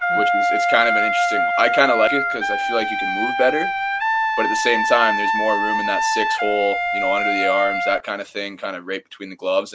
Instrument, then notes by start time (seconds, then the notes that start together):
trumpet
0.00 F5
2.40 G5
4.00 A5
6.38 F5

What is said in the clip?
Hmm. which is it's kind of an interesting one. I kind of like it because I feel like you can move better, but at the same time, there's more room in that six hole, you know, under the arms, that kind of thing, kind of right between the gloves.